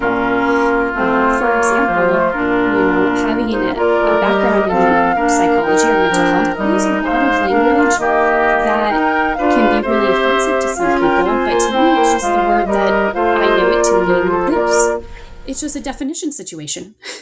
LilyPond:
<<
  \new Staff \with { instrumentName = "flute" } { \time 4/4 \tempo 4 = 128 ais'2 c''4 cis''4 | c''4 ais'2~ ais'8 c''8 | d''4 dis''4 f''2 | g''2 dis''4 f''4~ |
f''4 dis''2 g''4 | f''4 e''2 f''8 g''8 | gis''4 g''4 f''4 dis''4 | f''8 dis''8 d''4 c''4 d''4 | }
  \new Staff \with { instrumentName = "oboe" } { \time 4/4 f'1~ | f'1 | ais'2 a'4 ais'4~ | ais'2. c''4 |
ais'8 f'8 g'2 ais'4 | b'4 c''2 gis'8 ais'8 | c''2. ais'4 | c''4. ais'4 a'8 ais'4 | }
  \new Staff \with { instrumentName = "clarinet" } { \time 4/4 cis'2 c'4 ais4~ | ais8 a8 d'2~ d'8 dis'8 | f'4 g'4 c'4 d'4 | dis'4 d'4 dis'2 |
d'4 ais2 dis'4 | f'4 g'2 f'4~ | f'4 e'4 f'4 g'4 | f'1 | }
  \new Staff \with { instrumentName = "bassoon" } { \time 4/4 ais,4 ais4 a4 ais4 | f4 ais,2. | ais8 a8 g4 f4 ais4 | dis4 f4 g4 gis4 |
ais4 dis2 dis'4 | d'4 c'2 cis'4 | c'8 ais8 c'8 ais8 gis4 g4 | a4 ais4 f4 ais4 | }
>>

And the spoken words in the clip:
it. Uh, for example, you know, having a, a background in psychology or mental health, I use a lot of language that can be really offensive to some people, but to me, it's just the word that I know it to mean this. It's just a definition situation.